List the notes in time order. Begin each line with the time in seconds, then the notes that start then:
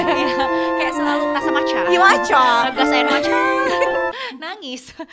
0.00 F4 C5 A5
0.47 E4
0.93 D4 D5 A#5
1.39 E4 G4 C5
1.83 F4 A5
2.09 D5
2.27 C#4 E4 E5
2.55 G5
2.75 D4 A4 D5 F5
3.22 E4 G4 G5
3.45 C5
3.66 F4 A5
3.92 E4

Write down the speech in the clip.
Iya. kayak selalu rasa matcha Iya matcha. gas air matcha nangis